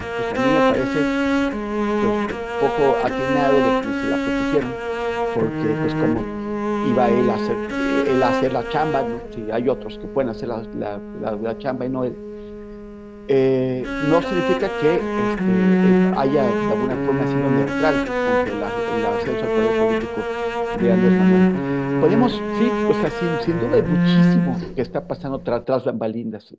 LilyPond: \new Staff \with { instrumentName = "cello" } { \time 4/4 \tempo 4 = 78 ais8 c'8 cis'4 gis4 ais4 | c'4 cis'4 ais4 dis4 | gis2 cis'8 c'8 ais4 | gis1~ |
gis2 cis'8 c'8 ais8 gis8 | fis4 gis4 cis4 cis'8 b8 | ais4 a4 ais4 fis4 | cis4 gis4 ais8 ais,8 f4 | }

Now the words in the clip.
pues a mí me parece pues poco atinado de quienes se la propusieron, porque pues como iba él a hacer, él a hacer la chamba, ¿no? Si hay otros que pueden hacer la, la, la, chamba y no él, eh, no significa que este, eh, haya de alguna forma sido neutral ante el ascenso al poder político de Andrés Manuel. Podemos, sí, o sea, sin, sin duda hay muchísimo que está pasando tras, tras bambalinas